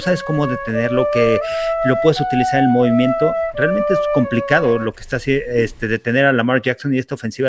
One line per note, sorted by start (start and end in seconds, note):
0.00 0.71 C#5
0.72 1.40 D5
1.40 2.11 E5
2.13 2.82 F#5
2.82 3.52 E5
3.54 4.22 D5
4.22 4.93 C#5